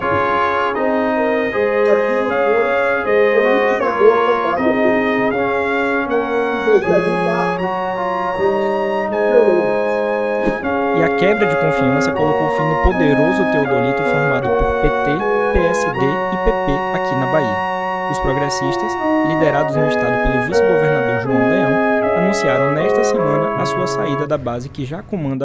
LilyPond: <<
  \new Staff \with { instrumentName = "trumpet" } { \time 4/4 \tempo 4 = 79 cis''4 dis''2 f''4 | dis''4 cis''4 dis''4 f''4 | fis''4 gis''4 ais''2 | gis''2 f''2 |
ais''4 gis''4 f''4 fis''4 | gis''4 ais''2.~ | ais''2 gis''4 fis''4 | gis''4 e''4 dis''8 cis''4. | }
  \new Staff \with { instrumentName = "horn" } { \time 4/4 gis'4. ais'8 c''4 cis''4 | c''4 ais'4 gis'2 | ais'4 cis''2. | c''2 gis'4 cis''4~ |
cis''4 dis''4 cis''2 | b'4 cis''2.~ | cis''4 dis''2 cis''4 | dis''4. cis''8 c''4 gis'4 | }
  \new Staff \with { instrumentName = "trombone" } { \time 4/4 f'4 dis'4 gis'2~ | gis'8 fis'8 f'4 dis'4 cis'4~ | cis'4 gis'4 fis'8 f'8 dis'4~ | dis'2 cis'4 gis'4 |
fis'8 f'8 dis'4 gis'4 fis'4~ | fis'8 f'8 fis'2.~ | fis'2 gis'4 ais'4 | gis'2 fis'8 e'4. | }
  \new Staff \with { instrumentName = "tuba" } { \time 4/4 cis'4 c'4 gis4 cis'4 | gis4 ais4 c'4 cis'4 | ais4 f4 fis4 g4 | gis2 cis'4. c'8 |
ais4 c'4 cis'8 b8 ais4 | gis4 fis2. | fis'8 f'8 dis'8 cis'8 b4 ais4 | c'4 cis'4 gis4 cis4 | }
>>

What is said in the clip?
política. Aquilo foi a última gota d'água, aquele vídeo. Em vez de ajudar, piorou e a quebra de confiança colocou fim no poderoso Teodolito formado por PT, PSD e PP aqui na Bahia. Os progressistas, liderados no estado pelo vice-governador João Leão, anunciaram nesta semana a sua saída da base que já comanda